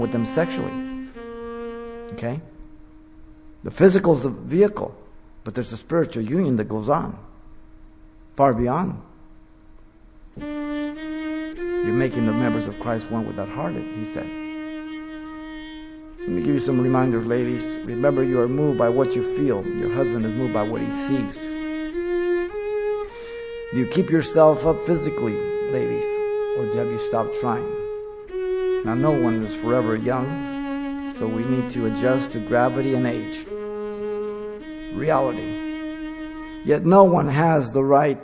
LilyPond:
\new Staff \with { instrumentName = "viola" } { \time 4/4 \tempo 4 = 52 c'4 ais4 dis'2~ | dis'1~ | dis'4 d'8 dis'8 f'8 d'8 dis'4~ | dis'2 f'4 dis'8 f'8 |
fis'4 f'8 dis'8 cis'8 dis'8 f'8 gis'8 | ais'4 gis'2.~ | gis'8 fis'8 e'8 dis'8 cis'4 b8 cis'8 | dis'4 gis4 dis'2 | }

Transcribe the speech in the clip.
with them sexually. Okay? The physical is the vehicle, but there's a spiritual union that goes on far beyond. You're making the members of Christ one with that hearted, he said. Let me give you some reminders, ladies. Remember, you are moved by what you feel. Your husband is moved by what he sees. Do you keep yourself up physically, ladies, or have you stopped trying? Now, no one is forever young, so we need to adjust to gravity and age. Reality. Yet, no one has the right